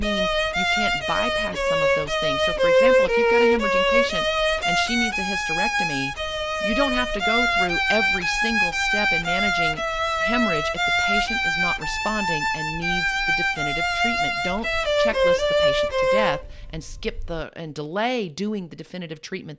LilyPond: \new Staff \with { instrumentName = "violin" } { \time 4/4 \tempo 4 = 117 dis''4 f''4 dis''4 cis''4 | dis''4 c''4 ais'4 cis''4 | dis''4 f''8 fis''8 gis''2 | dis''2 f''4 g''4 |
gis''4 g''4 f''4 e''4~ | e''4 f''4 g''4 a''4~ | a''4 g''4. f''4.~ | f''8 e''8 d''8 c''8 d''4 c''4 | }